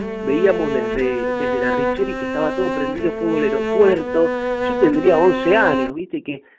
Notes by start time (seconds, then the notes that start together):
0.00 A3
0.99 B3
1.97 C4
2.98 A3
3.97 B3
4.94 C4